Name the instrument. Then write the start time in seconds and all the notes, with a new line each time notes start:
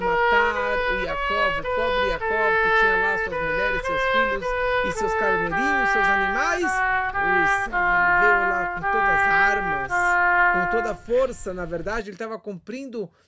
oboe
0.00 A#4
0.54 B4
1.07 C#5
1.63 B4
2.20 A4
3.31 B4
3.83 C5
4.41 B4
4.95 A4
5.50 G4
6.60 F#4
7.13 G4
7.71 F4
8.81 G4
9.89 F4